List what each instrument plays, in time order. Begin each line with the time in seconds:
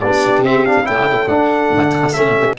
0.00 tuba B3, trombone D4, horn G4, trumpet D5
0.42 tuba C4, trombone C4, trumpet E5
0.65 trombone D4, trumpet F5
0.84 tuba C#4, trombone E4, horn A4, trumpet G5
1.27 tuba D4, trombone D4, trumpet F#5
1.70 tuba D3
2.13 tuba A3, trombone C#4, trumpet E5
2.37 horn G4